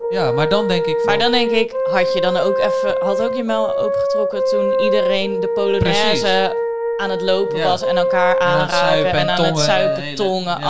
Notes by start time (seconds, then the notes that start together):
0.00 A#4
1.71 C5
3.46 C#5
4.32 C5
5.21 A#4
7.79 C5
8.69 C#5
9.14 D#5
9.32 F5
9.57 D#5